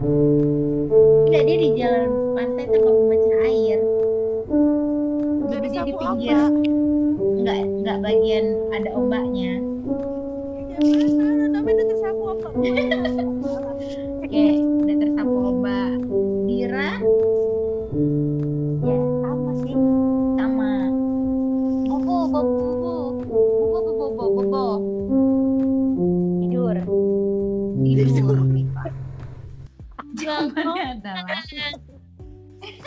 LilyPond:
\new Staff \with { instrumentName = "tuba" } { \time 4/4 \tempo 4 = 67 d4 a4 b4 a4~ | a4 d'4 cis'4 d'4 | g4 a4 b4 cis'4 | d'4 a4 b4 cis'4 |
d'4 b4 g4 a4 | d4 b4 c'2~ | c'4 b4 a4 g4 | c'4 f4 g4 c4 | }